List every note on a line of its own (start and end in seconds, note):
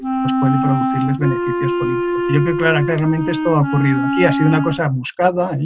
0.00 1.18 C4
1.18 2.98 F4
2.99 3.58 D#4
3.58 4.78 C#4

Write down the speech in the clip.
pues puede producirles beneficios políticos. Yo creo que claro, claramente esto ha ocurrido aquí, ha sido una cosa buscada, ¿eh?